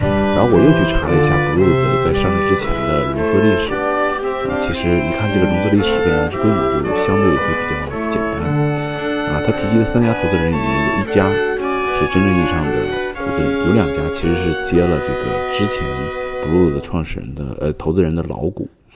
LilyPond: <<
  \new Staff \with { instrumentName = "oboe" } { \time 4/4 \tempo 4 = 114 b'4 c''4 d''4 e''4 | d''4 e''4 c''4 d''4 | e''8 f''8 g''2 f''4 | e''4 d''2 cis''4 |
fis''2. gis''4 | a''4 fis''4 gis''2 | fis''4 f''2 fis''4 | dis''1 | }
  \new Staff \with { instrumentName = "viola" } { \time 4/4 g'2 a'8 b'8 c''4 | b'2 a'4 g'4~ | g'4 c''4. b'8 a'4 | g'4 a'4 b'4 a'4~ |
a'2. b'4 | cis''4 a'4 d''4 cis''4 | a'8 b'8 cis''2. | b'1 | }
  \new Staff \with { instrumentName = "horn" } { \time 4/4 d'4 e'4 f'4 g'4~ | g'4 e'2 d'4 | c'8 d'8 e'4 d'4 c'8 d'8 | e'4 d'8 cis'8 b4 e'4 |
d'1 | e'4 d'8 fis'4. f'4 | fis'4 gis'2 fis'4~ | fis'1 | }
  \new Staff \with { instrumentName = "double bass" } { \time 4/4 g4 e4 d4 c4 | g4 gis4 a4 b4 | c'2 g4 a8 b8 | c'4 fis4 gis4 a4 |
d4 d'4 c'4 b4 | a4 d'4 cis'8 b8 cis'8 d'8~ | d'4 cis'2 ais4 | b1 | }
>>